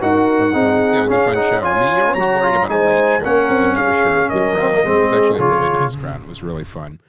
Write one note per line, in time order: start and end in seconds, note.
0.00 0.54 D#4
0.00 0.52 F#4
0.00 0.53 A#4
0.00 1.09 F#5
0.52 1.07 C4
0.52 1.06 D#4
0.52 1.60 G#4
1.07 1.34 C#4
1.07 2.15 C#4
1.07 1.33 F5
1.33 1.61 D#4
1.33 1.60 F#5
1.62 2.15 F4
1.62 2.71 C#5
1.62 2.14 G#5
2.14 2.68 F#3
2.14 2.42 F#4
2.14 2.67 A#5
2.42 2.67 F4
2.67 3.21 G#3
2.67 3.21 D#4
2.67 3.22 C5
2.67 3.23 G#5
3.22 3.48 A#3
3.22 4.58 C#4
3.22 3.75 A#4
3.22 3.76 F#5
3.48 3.75 C4
3.76 4.29 C#4
3.76 4.29 G#4
3.76 4.29 F5
4.29 4.83 F#3
4.29 4.82 A#4
4.29 5.36 D#5
4.58 4.71 C4
4.71 4.84 A#3
4.83 5.37 G#3
4.83 5.37 C4
4.83 5.92 G#4
5.38 5.92 C#3
5.38 5.92 F4
5.38 5.92 C#5